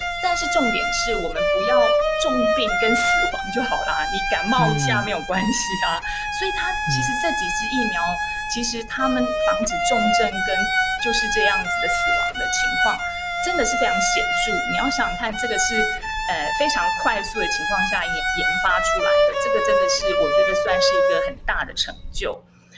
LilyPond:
\new Staff \with { instrumentName = "violin" } { \time 4/4 \tempo 4 = 90 f''2 d''4 dis''4 | f''4 g''2. | ais''4 gis''2.~ | gis''4. dis''4 f''4 fis''8~ |
fis''8 gis''4 f''4 fis''4 f''8~ | f''2. fis''4 | a''2 gis''4 fis''4 | e''8 d''8 cis''4 d''4 cis''4 | }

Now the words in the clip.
但是重点是我们不要重病跟死亡就好啦，你感冒一下没有关系啊。所以它其实这几支疫苗，其实他们防止重症跟就是这样子的死亡的情况，真的是非常显著。你要想想看，这个是呃非常快速的情况下研研发出来的，这个真的是我觉得算是一个很大的成就。